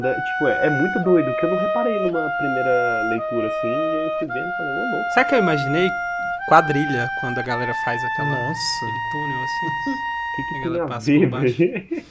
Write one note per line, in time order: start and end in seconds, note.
0.00 1.03 F#5
1.03 2.10 D#5
2.11 3.17 F5
3.17 4.24 D#5
4.28 6.38 F5
6.38 7.45 G5
7.46 8.53 A5
8.53 10.68 A#5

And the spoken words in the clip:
Da... Tipo, é, é, muito doido, que eu não reparei numa primeira leitura assim. E aí eu fui vendo e falei, ô louco. Sabe que eu imaginei? Quadrilha, quando a galera faz aquela, Nossa. aquele túnel assim. que, que tem a ver,